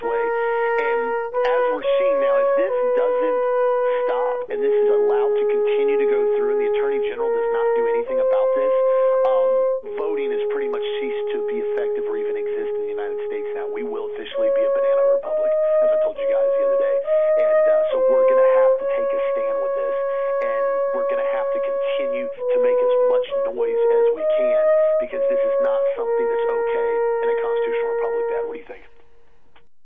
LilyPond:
\new Staff \with { instrumentName = "horn" } { \time 4/4 \tempo 4 = 67 ais'4. b'8 cis''4 b'4~ | b'4 gis'2. | ais'4 c''2 gis'4~ | gis'1 |
cis''4 dis''4 cis''4 dis''4 | c''4 cis''2.~ | cis''4 b'4 cis''16 ais'8. dis''4 | cis''4 ais'2. | }